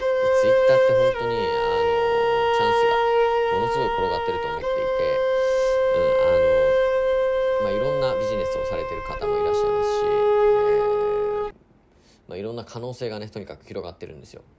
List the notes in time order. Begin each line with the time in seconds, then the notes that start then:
0.00 C5
1.14 A#4
4.62 C5
9.20 G#4